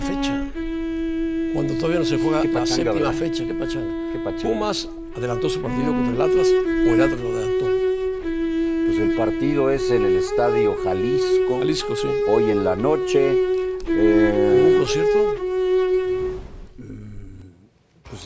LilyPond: \new Staff \with { instrumentName = "viola" } { \time 4/4 \tempo 4 = 117 cis'4 e'2.~ | e'1~ | e'2 fis'4 b4 | fis'4 e'4 fis'2 |
e'2. fis'4 | gis'4 fis'2 gis'4~ | gis'4 fis'2 e'4 | fis'4 gis'4 fis'2 | }